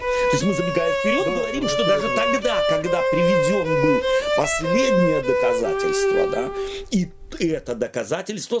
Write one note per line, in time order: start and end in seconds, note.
0.00 0.40 B4
0.40 1.61 C#5
1.61 2.00 D5
2.00 2.41 C#5
2.41 2.81 D5
2.84 3.64 C5
3.64 4.01 B4
4.01 4.21 C5
4.21 4.41 D5
4.43 4.63 E5
4.63 5.22 C5
5.22 5.62 B4
5.62 6.83 G4